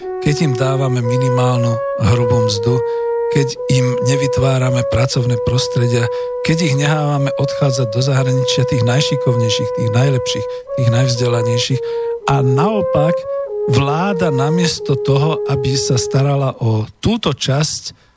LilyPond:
\new Staff \with { instrumentName = "horn" } { \time 4/4 \tempo 4 = 118 fis'2 b'4 cis''4 | b'4 ais'2 b'4~ | b'4 cis''4 b'2~ | b'2 cis''2 |
b'1~ | b'4 cis''4 b'4 ais'4 | gis'4 c''4 cis''8 gis'4 ais'8~ | ais'4 gis'2. | }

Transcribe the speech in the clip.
keď im dávame minimálnu hrubú mzdu, keď im nevytvárame pracovné prostredia, keď ich nehávame odchádzať do zahraničia tých najšikovnejších, tých najlepších, tých najvzdelanejších. A naopak vláda namiesto toho, aby sa starala o túto časť